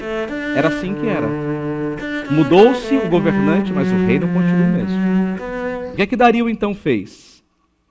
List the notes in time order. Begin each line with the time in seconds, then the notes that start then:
0.00 A3
0.28 D4
0.85 D3
1.99 D4
2.25 C#4
2.53 B3
2.82 A3
3.14 G3
3.65 F#3
4.23 F3
4.81 F#3
5.38 B3